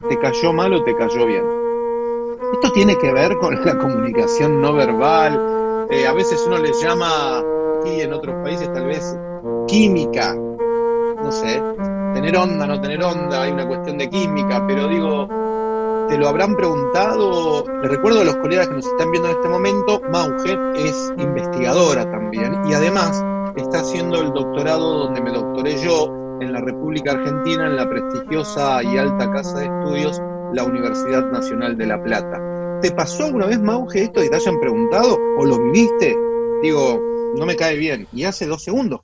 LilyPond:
\new Staff \with { instrumentName = "bassoon" } { \time 4/4 \tempo 4 = 51 ais2 b4 c'8 ais8 | a4 ais4 dis4 f4 | ais,4 ais8 a8 g4 f4 | g4 a4 b4 c'4 |
b4 c'4 f4 g4 | c2. c'4 | gis8 g8 f4 c'4 f4~ | f4 ais2. | }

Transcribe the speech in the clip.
te cayó mal o te cayó bien. Esto tiene que ver con la comunicación no verbal. Eh, a veces uno les llama, aquí en otros países tal vez, química. No sé, tener onda, no tener onda, hay una cuestión de química, pero digo, ¿te lo habrán preguntado? Les recuerdo a los colegas que nos están viendo en este momento, Mauge es investigadora también y además está haciendo el doctorado donde me doctoré yo en la República Argentina, en la prestigiosa y alta casa de estudios la Universidad Nacional de La Plata. ¿Te pasó alguna vez, Mauge, esto y te hayan preguntado o lo viviste? Digo, no me cae bien. Y hace dos segundos